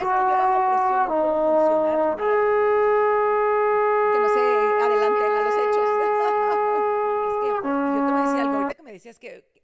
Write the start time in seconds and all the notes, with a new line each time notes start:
0.00 F#4
1.08 D#4
2.18 G#4
7.63 C#4